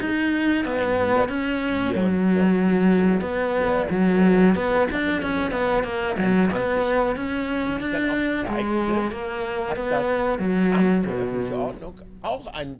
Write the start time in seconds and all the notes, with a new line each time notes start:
0.00 D#4
0.64 B3
1.29 C#4
1.94 F#3
3.20 B3
3.90 F#3
4.55 B3
4.91 D4
5.22 C#4
5.51 B3
5.83 A#3
6.17 F#3
6.51 B3
7.16 C#4
7.80 D4
8.47 G#3
9.11 A#3
9.76 B3
10.38 F#3
11.06 B2